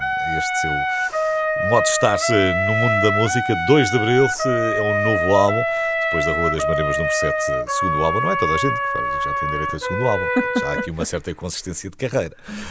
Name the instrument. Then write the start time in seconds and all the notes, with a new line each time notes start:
trumpet
0.00 F#5
1.12 D#5
2.20 E5
3.25 F#5
4.38 D#5
5.47 E5
6.58 D#5
7.66 C#5
9.80 B4